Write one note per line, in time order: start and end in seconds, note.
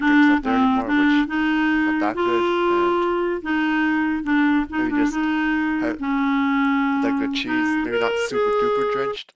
0.00 0.41 D4
0.42 0.85 C4
0.85 1.27 D4
1.27 2.12 D#4
2.14 3.41 F4
3.42 4.23 D#4
4.23 4.65 D4
4.69 4.89 D#4
4.89 5.10 D4
5.10 5.95 D#4
5.99 7.44 C#4
7.44 7.86 D#4
7.88 8.30 A#4
8.30 9.15 G#4